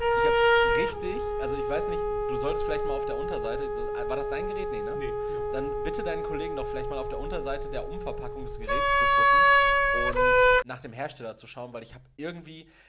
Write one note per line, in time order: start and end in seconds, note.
0.00 0.92 A#4
0.92 8.66 G#4
8.67 10.12 C#5
10.14 10.62 B4